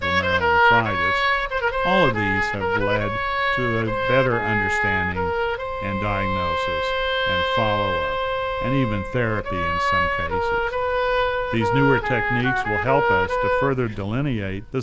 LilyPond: \new Staff \with { instrumentName = "oboe" } { \time 4/4 \tempo 4 = 140 cis''8 c''8 ais'4 cis''4. c''16 ais'16 | c''4 gis'4 ais'8 b'8 cis''4~ | cis''4 c''4 gis'2 | ais'4 c''2.~ |
c''1~ | c''2 cis''2 | ais'4 b'2 ais'4 | gis'4 fis'8 gis'8 ais'4 b'4 | }